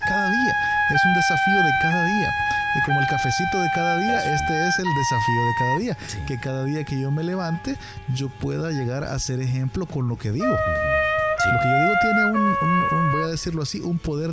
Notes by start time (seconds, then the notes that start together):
0.00 G#5
0.94 G5
1.90 G#5
2.88 G5
4.83 A#5
5.80 G#5
10.39 D#5
11.38 F5
12.33 C#5